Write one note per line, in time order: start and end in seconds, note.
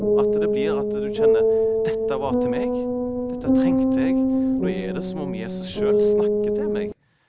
0.00 1.15 G#3
1.16 2.29 A3
2.29 3.44 B3
3.46 4.59 C4
4.59 5.74 F#3
5.75 6.91 G#3